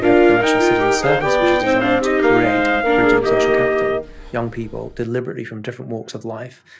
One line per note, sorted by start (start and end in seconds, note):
0.00 0.40 D4
0.00 0.40 F4
0.00 1.02 A#4
0.00 0.42 F5
0.41 1.21 D#4
0.41 0.59 D#4
0.41 1.02 G5
0.59 0.79 F4
0.79 0.99 G4
0.99 1.20 G#4
0.99 1.22 C5
0.99 1.20 F5
1.20 1.63 B3
1.20 1.40 G4
1.20 1.62 D5
1.20 1.80 G5
1.40 1.60 F4
1.60 2.22 C4
1.60 1.80 D#4
1.60 2.01 C5
1.81 2.01 D4
1.81 2.01 F5
2.01 2.82 D#4
2.01 2.41 G4
2.01 2.22 D#5
2.22 2.42 A#3
2.22 3.23 F5
2.42 2.82 G#3
2.42 2.83 C5
2.83 3.23 A#3
2.83 3.21 D4
2.83 3.02 A#4
3.02 3.21 G#4
3.21 4.04 D#3
3.21 4.02 A#3
3.21 4.02 G4
3.21 4.04 D#5